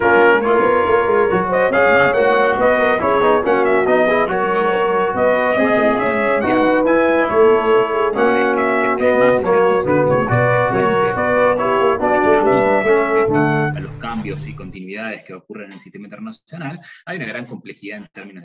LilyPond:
<<
  \new Staff \with { instrumentName = "trumpet" } { \time 4/4 \tempo 4 = 140 ais'4 cis''2~ cis''8 dis''8 | f''4 fis''4 dis''4 cis''4 | fis''8 e''8 dis''4 cis''2 | dis''2 e''4 fis''4 |
gis''4 cis''2 fis''4 | e''4 dis''4 cis''4 b'8 cis''8 | d''4 cis''4 d''4 cis''4 | d''4 e''2 fis''4 | }
  \new Staff \with { instrumentName = "horn" } { \time 4/4 f'4 ais'2~ ais'8 c''8 | cis''2 b'8 ais'8 gis'4 | fis'4. gis'8 ais'2 | b'4 dis''4 cis''4 b'4~ |
b'4 a'4. gis'8 fis'4~ | fis'1 | b'4 ais'4 b'4 g'4 | fis'4 b'4 a'2 | }
  \new Staff \with { instrumentName = "trombone" } { \time 4/4 cis'4 f'2 fis'4 | gis'4 fis'2 e'8 dis'8 | cis'4 dis'8 e'8 fis'2~ | fis'4 gis'2 fis'4 |
e'2. cis'4~ | cis'4 b4 ais4 b4 | fis'2. e'4 | d'2 cis'4 a4 | }
  \new Staff \with { instrumentName = "tuba" } { \time 4/4 ais4. b8 ais8 gis8 fis4 | cis'4 ais4 b4 cis'8 b8 | ais4 b4 fis2 | b4 c'4 cis'4 dis'4 |
e'4 a2 ais4~ | ais4 b4 fis4 d8 cis8 | b,4 fis4 b4. ais8 | b8 a8 g4 a4 d4 | }
>>